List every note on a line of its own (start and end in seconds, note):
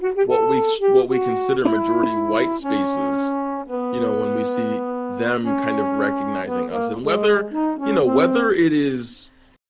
0.00 0.13 F#4
0.15 0.26 G4
0.26 0.78 A4
0.78 1.04 G4
1.06 1.58 F#4
1.60 2.59 E4
2.59 3.65 C#4
3.66 5.37 B3
5.40 6.45 C#4
6.45 6.69 B3
6.69 6.95 A#3
6.99 7.51 G#3
7.51 7.77 D#4
7.77 8.02 C#4
8.02 8.54 C4